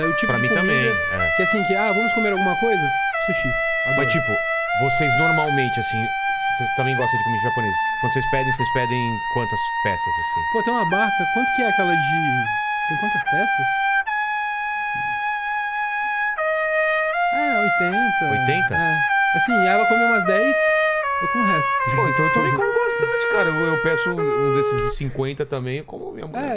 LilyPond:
\new Staff \with { instrumentName = "trumpet" } { \time 4/4 \tempo 4 = 77 d''4. e''8 f''4 g''4 | e''2 f''4 g''4~ | g''4 a''2 ais''4~ | ais''2 g''2 |
gis''4 g''4 gis''2~ | gis''4 dis''4 f''4 g''4 | gis''8 g''8 f''4 dis''4 cis''4 | c''4 ais'2 gis'4 | }